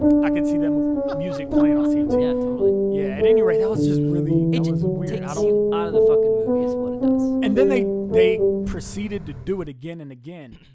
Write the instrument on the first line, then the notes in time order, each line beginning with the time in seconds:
tuba
0.00 D4
0.94 C#4
1.51 D4
2.08 B3
2.58 G3
3.19 A3
3.74 D3
4.27 E3
4.81 F#3
5.35 G#3
5.92 A3
6.46 B3
7.00 C4
7.55 G3
8.11 A3
8.38 G3